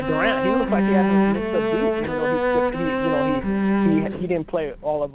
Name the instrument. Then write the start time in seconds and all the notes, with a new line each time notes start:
cello
0.00 C4
0.67 G3
1.35 A3
2.07 B3
2.73 C4
3.43 G3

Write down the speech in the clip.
Durant, he looks like he hasn't missed a beat, even though he skipped. He you know he he he didn't play all of